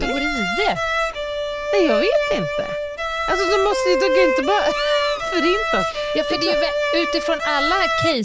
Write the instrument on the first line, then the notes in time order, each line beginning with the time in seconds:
violin
0.01 F5
0.75 E5
1.14 D5
2.97 E5
3.70 C5
4.42 D5
5.19 E5
5.94 D5
7.39 E5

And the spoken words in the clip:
de ärligt? går i det? Nej, jag vet inte. Alltså, de, måste, ju- de kan ju inte bara förintas. Ja, för det är ju utifrån alla case